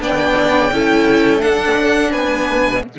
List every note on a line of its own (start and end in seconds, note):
0.00 0.71 B3
0.00 0.71 D4
0.00 0.72 D5
0.00 1.41 G5
0.71 1.42 C#4
0.71 1.39 E4
0.71 2.11 A4
1.39 2.80 D4
1.39 2.13 D4
1.39 2.11 F#5
2.11 2.83 B3
2.11 2.81 B4
2.11 2.82 G#5